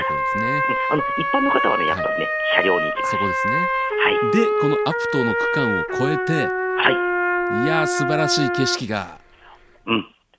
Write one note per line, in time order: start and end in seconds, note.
0.00 0.97 C5
0.97 1.95 C#5
1.97 2.95 D#5
2.96 3.90 C5
3.90 4.89 G#4
4.90 5.88 A#4
5.89 6.86 F#4
6.86 8.83 F4